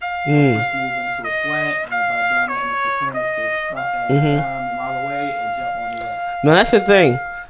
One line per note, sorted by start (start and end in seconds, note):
0.01 1.23 F5
1.23 1.86 D#5
1.91 2.48 F5
2.48 3.10 C#5
3.13 3.75 D#5
3.75 7.49 F5